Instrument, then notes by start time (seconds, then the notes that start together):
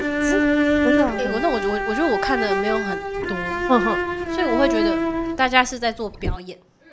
cello
0.00 D4
1.09 G4
3.24 F4
4.27 E4